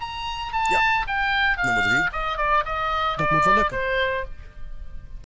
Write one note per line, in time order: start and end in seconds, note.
0.00 0.52 A#5
0.52 1.05 A5
1.07 1.57 G5
1.57 2.10 F5
2.12 2.37 D#5
2.37 2.63 D5
2.65 3.17 D#5
3.17 3.70 D5
3.71 4.24 C5